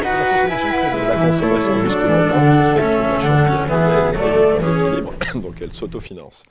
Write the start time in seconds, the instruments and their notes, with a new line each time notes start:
0.00 double bass D#4, cello F#4, viola B4, flute F#5
0.47 double bass E4, cello E4, flute G#5
0.70 flute F#5
0.91 double bass G#3, flute E5
1.16 double bass E3
1.38 double bass A3, viola A4, flute C#5
1.62 double bass G3
1.86 double bass F#3, cello D4, flute D5
2.07 double bass E3
2.31 double bass D3, flute F#5
2.77 double bass A3, cello C#4, flute E5
3.21 double bass D3, cello D4, flute F#5
3.47 cello C#4
3.67 double bass E3, cello B3, viola G#4, flute E5
4.13 double bass F#3, cello A3, viola A4, flute D5
4.58 double bass E3, cello C#4, viola G#4, flute C#5